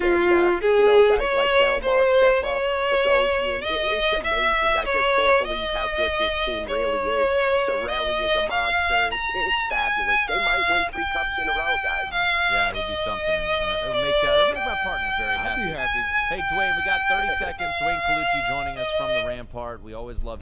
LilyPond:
\new Staff \with { instrumentName = "violin" } { \time 4/4 \tempo 4 = 99 f'4 gis'4 cis''4 c''4 | cis''2 dis''4 e''4 | cis''4 dis''2 cis''4~ | cis''4 dis''4 f''4 ais''4 |
gis''4 f''4 g''2 | f''4 dis''2 d''4 | g''2 gis''4 g''4~ | g''4 f''2 dis''4 | }